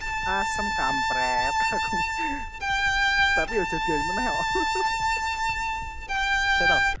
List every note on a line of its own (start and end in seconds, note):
0.00 2.60 A5
2.60 3.47 G5
3.47 6.08 A5
6.08 6.94 G5